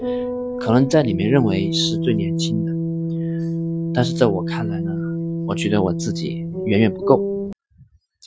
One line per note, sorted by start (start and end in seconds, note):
0.00 1.00 B3
1.02 6.52 E3
6.52 7.00 F#3
7.00 7.50 G3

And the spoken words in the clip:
可能在里面认为是最年轻的，但是在我看来呢，我觉得我自己远远不够。